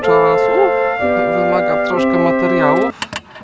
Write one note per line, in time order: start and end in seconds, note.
0.00 0.99 A3
0.00 0.98 A4
0.00 0.97 C5
0.00 1.95 F5
0.98 1.96 B3
0.98 2.90 G4
0.98 1.92 D5
1.92 2.90 C4
1.92 2.89 C5
1.92 2.90 E5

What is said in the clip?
czasu, wymaga troszkę materiałów,